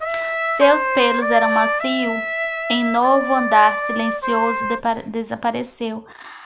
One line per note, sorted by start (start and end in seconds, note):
0.00 0.60 E5
0.60 1.21 C5
1.21 1.80 D5
1.80 3.01 E5
3.02 4.21 D5
4.21 4.82 C5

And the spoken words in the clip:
Seus pelos eram macios. Em novo andar silencioso desapareceu.